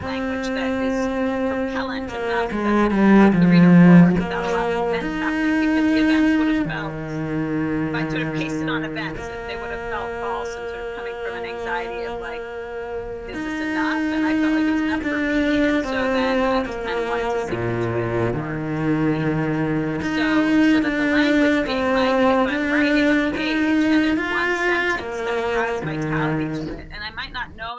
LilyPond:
\new Staff \with { instrumentName = "cello" } { \time 4/4 \tempo 4 = 72 c'2~ c'8 ais8 gis8 g8 | f4 ais4 dis'2 | dis2. ais4~ | ais1 |
dis'2 d'4 c'4 | ais4 ais,4 dis2 | dis'4 d'4 c'4 d'4 | dis'4 f'4 ais4 dis4 | }